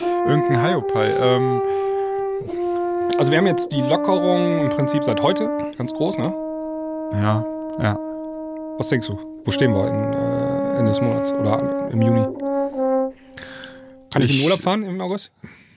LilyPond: \new Staff \with { instrumentName = "horn" } { \time 4/4 \tempo 4 = 146 f'2 g'2~ | g'2 f'2~ | f'4 d'2.~ | d'2 dis'2~ |
dis'1~ | dis'2. cis'4~ | cis'1~ | cis'4 c'4 cis'4 c'4 | }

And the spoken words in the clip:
irgendein Hiopai. Ähm, Also wir haben jetzt die Lockerung im Prinzip seit heute, ganz groß, ne? ja, ja. Was denkst du? Wo stehen wir in, äh, Ende des Monats oder im Juni? Kann ich, in Ich- den Urlaub fahren im August?